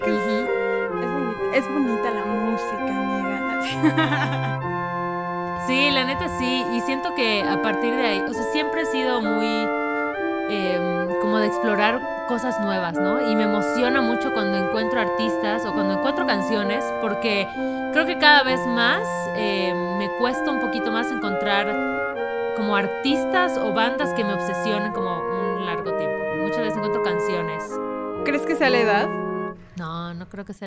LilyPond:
<<
  \new Staff \with { instrumentName = "trumpet" } { \time 4/4 \tempo 4 = 65 f''4 gis''2 g''8 f''8 | g''4 a''2. | g''4 a''4 f''4 g''4 | a''2 f''4 g''4 |
a''2 g''2 | a''2 g''4 f''4 | g''2 gis''4 cis''4 | dis''4 c''4 gis'4 cis''4 | }
  \new Staff \with { instrumentName = "horn" } { \time 4/4 c''1~ | c''1 | ais'4 a'4 d''4. c''8~ | c''8 d''8 e''4 d''4. c''8~ |
c''4 d''2 c''4~ | c''2. cis''4~ | cis''4 c''2 ais'8. gis'16 | ais'4 gis'4 dis'4 gis'8 fis'8 | }
  \new Staff \with { instrumentName = "trombone" } { \time 4/4 c''8 ais'8 gis'8 g'8 f'2 | e'4 f'2.~ | f'4 e'4 a'4 g'4 | f'4 e'4 a'4 g'4 |
f'2. e'4 | f'2~ f'8 g'8 gis'4 | ais'4 e'4 f'2 | dis'2 c'8 ais8 gis4 | }
  \new Staff \with { instrumentName = "tuba" } { \time 4/4 gis8 g8 f8 g8 gis8 ais8 c'4 | c4 f2 f'4 | d'4 cis'4 d'4 e'4 | f'4 cis'4 d'4 e'4 |
f'8 e'8 d'8 c'8 ais4 c'4 | f4 f'4 dis'4 cis'8 c'16 cis'16 | ais4 c'4 f4 ais8 gis8 | g8 dis8 gis4. fis8 f4 | }
>>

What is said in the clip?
que es- es, bonita, es bonita la música, amiga. Sí, la neta sí. Y siento que a partir de ahí, o sea, siempre he sido muy em, como de explorar cosas nuevas, ¿no? Y me emociona mucho cuando encuentro artistas o cuando encuentro canciones, porque creo que cada vez más eh, me cuesta un poquito más encontrar como artistas o bandas que me obsesionen como un largo tiempo. Muchas veces encuentro canciones. ¿Crees que sea la edad? No, no creo que sea